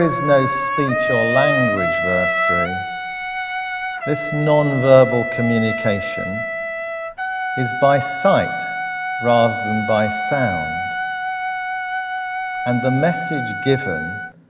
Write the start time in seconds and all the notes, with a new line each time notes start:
0.00 C#5
0.88 D#5
1.76 E5
2.65 F#5
4.00 E5
7.17 F#5